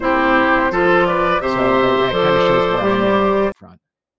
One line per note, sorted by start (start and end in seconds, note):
0.00 0.71 C4
0.00 0.71 E4
0.00 0.72 G4
0.00 1.05 C5
0.71 1.40 F3
0.71 1.40 F4
0.71 1.07 A4
1.05 1.42 B4
1.05 1.40 D5
1.40 2.11 C3
1.40 2.10 G4
1.40 3.52 C5
1.40 2.11 E5
2.11 2.80 F3
2.11 2.81 A4
2.11 3.52 D5
2.80 3.50 G3
2.80 3.52 G4